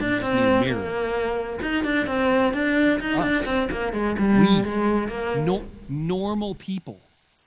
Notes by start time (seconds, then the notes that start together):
0.00 D4
0.21 C4
0.66 A#3
1.61 D#4
1.84 D4
2.06 C4
2.53 D4
3.00 D#4
3.21 D4
3.45 C4
3.71 A#3
3.93 G#3
4.18 G3
4.64 G#3
5.08 A#3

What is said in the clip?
You just need a mirror. Like us, we, no, normal people,